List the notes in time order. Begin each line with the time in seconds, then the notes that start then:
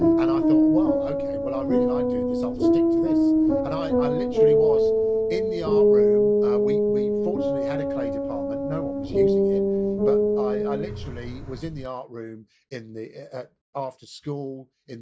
0.00 E4
0.40 D#4
0.85 C#4
1.69 B3
2.61 E4
3.04 D#4
3.48 C#4
3.90 B3
4.34 A3
5.65 G#3
7.34 C#4
9.13 G3
9.97 G#3